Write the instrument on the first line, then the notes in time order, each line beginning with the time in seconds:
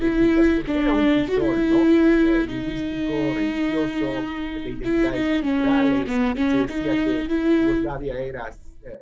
viola
0.00 E4
0.66 D4
1.28 F#4
1.40 E4
2.47 D#4
4.84 E4
5.13 D#4
5.42 C#4
6.07 B3
6.35 C#4
6.68 D#4
7.28 E4